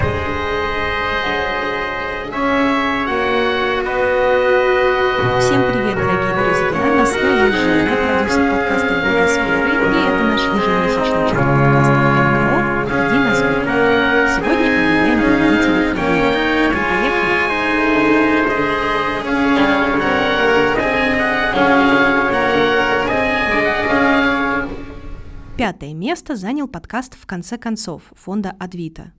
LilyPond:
<<
  \new Staff \with { instrumentName = "oboe" } { \time 4/4 \tempo 4 = 78 dis''2. e''4 | fis''4 dis''2~ dis''8. cis''16~ | cis''8. fis''2 f''4~ f''16~ | f''8. dis''2 cis''4~ cis''16~ |
cis''8. f''4 fis''4 gis''4 f''16~ | f''8. g''4 gis''2~ gis''16 | dis''4 f''4 fis''4 gis''8 fis''8 | f''4 fis''4 gis''8. fis''16 f''4 | }
  \new Staff \with { instrumentName = "trumpet" } { \time 4/4 c''2. cis''4~ | cis''4 b'2~ b'8. ais'16~ | ais'16 b'8 cis''8 ais'8 gis'2 ais'16~ | ais'4.~ ais'16 gis'8 dis'8 f'4~ f'16~ |
f'8. gis'4 ais'4 gis'4~ gis'16~ | gis'8. cis''2 c''4~ c''16~ | c''4 cis''2 dis''4 | cis''2 dis''4. cis''8 | }
  \new Staff \with { instrumentName = "cello" } { \time 4/4 gis'1 | fis'1~ | fis'8. cis'8 fis'8 dis'8 c'8 cis'4~ cis'16~ | cis'4.~ cis'16 c'4 gis4~ gis16~ |
gis8. cis'2 dis'4~ dis'16~ | dis'8. cis'8 dis'8 f'4 dis'4~ dis'16 | gis'2 ais'4 gis'4~ | gis'4 ais'4 gis'2 | }
  \new Staff \with { instrumentName = "double bass" } { \time 4/4 gis2. cis'4 | ais4 b4.~ b16 b,4 fis16~ | fis16 gis8 ais8 dis'8 c'8 gis8 cis'8 c'8 ais16~ | ais16 gis8 fis4 gis4 cis4~ cis16~ |
cis8. cis'8 c'8 ais4 c'4 cis'16~ | cis'16 c'8 ais4 gis2~ gis16~ | gis4 cis'4 c'8 ais8 c'4 | cis'4 ais4 c'8 gis8 cis'4 | }
>>